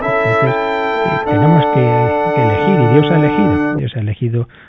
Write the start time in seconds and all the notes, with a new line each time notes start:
0.00 C#4 E4 A4 E5
0.46 G5
0.93 A3
1.25 D4 F#5
2.54 D3
3.17 D4